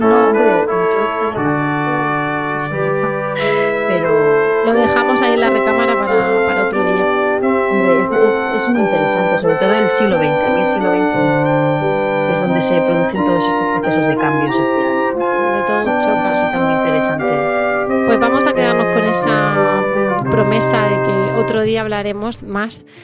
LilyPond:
<<
  \new Staff \with { instrumentName = "trumpet" } { \time 4/4 \tempo 4 = 89 a'8 b'8 cis''4 d''2~ | d''4 e''4 c''4 d''4 | e''4 f''4 d''4 e''4 | fis''4 g''4 fis''4 g''4 |
fis''4 g''2~ g''8 ais''8~ | ais''8 g''8 gis''8 ais''4 gis''4 g''8~ | g''4. f''4 dis''8 d''8 dis''8~ | dis''8 d''4. c''2 | }
  \new Staff \with { instrumentName = "horn" } { \time 4/4 e'4 a'2. | b'2 a'4 g'4~ | g'4 a'4 g'2 | a'4 b'4 c''4 b'4 |
a'8 c''4 b'4 c''4 ais'8~ | ais'4. c''2 d''8~ | d''8 dis''4 d''4 c''4.~ | c''4 b'4 g'2 | }
  \new Staff \with { instrumentName = "trombone" } { \time 4/4 cis'8 d'8 e'4 fis'2 | g'4 e'2 d'4 | c'2 d'4 c'4~ | c'4 d'4 a'4 d'4~ |
d'2~ d'8 dis'4 f'8~ | f'8 dis'8 f'8 g'4 f'4 d'8~ | d'8 c'4 g'2 gis'8~ | gis'16 f'8. d'8 g'16 f'16 dis'2 | }
  \new Staff \with { instrumentName = "tuba" } { \time 4/4 a2 d2 | g4 gis4 a4 b4 | c'4 a4 b4 c'4 | a4 g4 a4 b8 c'8 |
d'8 d4 g4 c'4 d'8~ | d'8 dis'4 e'4 f'4 b8~ | b8 c'4 b4 c'4 f8~ | f8 d8 g4 c2 | }
>>